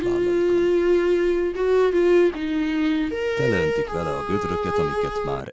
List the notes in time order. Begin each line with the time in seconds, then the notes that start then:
0.00 F4
1.55 F#4
1.92 F4
2.35 D#4
3.10 A#4
3.87 G#4